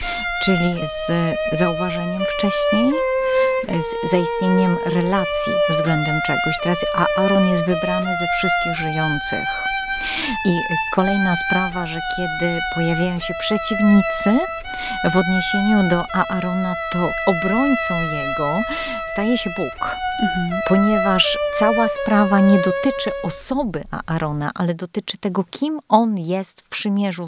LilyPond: \new Staff \with { instrumentName = "violin" } { \time 4/4 \tempo 4 = 82 f''4 dis''2 d''4 | c''4 ais'2 d''4 | f''4 d''4. dis''8 f''4 | g''2 a''4 g''4 |
fis''2 e''2 | fis''2 e''2~ | e''2. fis''4 | e''4 d''4 cis''2 | }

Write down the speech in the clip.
czyli z zauważeniem wcześniej, z zaistnieniem relacji względem czegoś. Teraz Aaron jest wybrany ze wszystkich żyjących. I kolejna sprawa, że kiedy pojawiają się przeciwnicy, w odniesieniu do Aarona, to obrońcą jego staje się Bóg. Mhm. Ponieważ cała sprawa nie dotyczy osoby Aarona, ale dotyczy tego, kim on jest w przymierzu